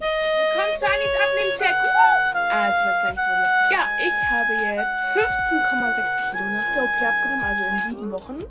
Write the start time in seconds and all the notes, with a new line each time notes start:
0.00 D#5
0.80 C#5
1.59 F#5
2.33 F5
3.16 F#5
3.75 G#5
4.76 F#5
6.33 G#5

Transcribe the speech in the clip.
Willkommen zu Anis Abnehmcheck. Uh! Also ich weiß gar nicht, wo letzte. Ja, ich habe jetzt 15,6 Kilo nach der OP abgenommen, also in sieben Wochen.